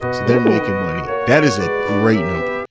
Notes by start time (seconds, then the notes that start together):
0.00 B2 F#4 B4 D#5
0.53 B3
1.06 A#3 C#5
1.58 G#3 B4 D5
1.86 D4
2.11 C#4 G4 A#4 E5
2.38 B3 B4